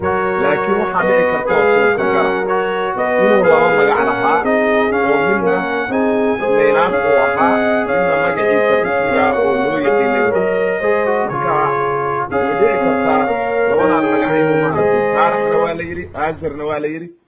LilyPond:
<<
  \new Staff \with { instrumentName = "trumpet" } { \time 4/4 \tempo 4 = 122 cis''2 dis''4 f''4 | fis''4 cis''4 dis''4 f''4 | fis''4 dis''4 f''4 fis''4 | gis''2 f''4 fis''4 |
f''4 dis''4 f''4 fis''4 | f''4 dis''2 cis''4~ | cis''4 f''2. | g''2 dis''2 | }
  \new Staff \with { instrumentName = "horn" } { \time 4/4 ais'2 b'2 | ais'2 b'2 | ais'4 gis'2 ais'4 | gis'4 c''4 cis''4 dis''4 |
cis''4 c''4 cis''2~ | cis''2 c''4 gis'4~ | gis'4 cis''2.~ | cis''2 c''2 | }
  \new Staff \with { instrumentName = "trombone" } { \time 4/4 fis'2. gis'4 | cis'4 fis'2 gis'4 | cis'4 dis'4 cis'2 | dis'4 gis'2.~ |
gis'2. fis'4 | gis'4 ais'4 gis'8 fis'8 f'4~ | f'4 gis'2 ais'4~ | ais'8 gis'8 ais'4 gis'2 | }
  \new Staff \with { instrumentName = "tuba" } { \time 4/4 fis2 b4 gis4 | fis2 b4 ais8 gis8 | ais4 c'4 cis'4 ais4 | c'4 gis4 cis'4 c'4 |
cis'4 gis4 cis'8 c'8 ais4 | gis4 fis4 gis4 cis4~ | cis4 cis'4 c'4 ais4 | dis'4 dis4 gis2 | }
>>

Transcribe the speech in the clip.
laakiin waxaa dhici karta oo suurtagala inuu laba magac lahaa oo midna naynaas uu ahaa midna magaciisa rismiga oo loo yiqiinay uu ahaa. Marka way dhici kartaa labadan magac inuu maaragtay taaraxna waa la yidhi azarna waa la yidhi.